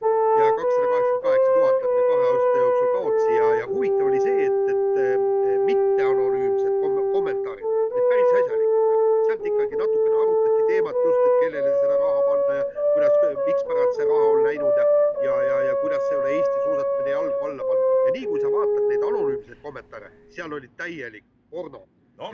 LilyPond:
\new Staff \with { instrumentName = "horn" } { \time 4/4 \tempo 4 = 99 a'4 b'4 c''4 b'4~ | b'4 a'4 g'2~ | g'1~ | g'8 a'8 b'4 a'4. gis'8 |
a'2 b'4 cis''4~ | cis''4 d''4 cis''8 b'8 a'4 | d''4 cis''2.~ | cis''4 c''4 gis'2 | }